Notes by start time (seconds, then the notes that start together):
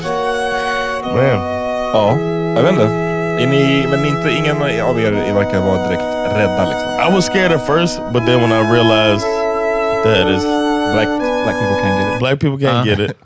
0.00 A#3 F#4 C#5 F#5
1.02 B3 B4 D#5
2.05 E3 G#4 E5
5.09 B3 D#4 F#5
8.13 E4 G#5
9.16 C#4 A4 E5
10.18 D4 F#5
11.18 B3 B4 G#5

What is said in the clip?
Man, Ja, jag vet inte. Är ni, men inte, ingen av er verkar vara direkt rädda liksom. I was scared at first, but then when I realized that is Black, black people can't get it. black people can't get it.